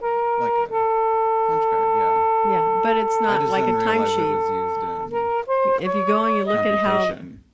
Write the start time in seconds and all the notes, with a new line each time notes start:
0.00 A#4
0.69 A4
5.10 A#4
5.46 C5
5.83 C#5
6.45 D#5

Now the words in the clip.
like a punch card. Yeah, Yeah, but it's I not just like a didn't realize it timesheet. was used in If you go and you look at how, computation.